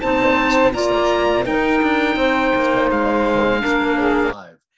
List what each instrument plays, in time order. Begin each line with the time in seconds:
0.00 cello C4, clarinet D#4, saxophone C5, oboe A5
0.72 cello A#3, clarinet F4, saxophone D5, oboe A#5
1.45 cello D#4, clarinet D#4, saxophone A#4, oboe G5
1.82 cello D4
2.15 cello C4, saxophone C5
2.55 cello A#3
2.90 cello G#3, oboe F5
3.59 clarinet D4, saxophone A#4
3.65 cello A#3
3.96 saxophone G#4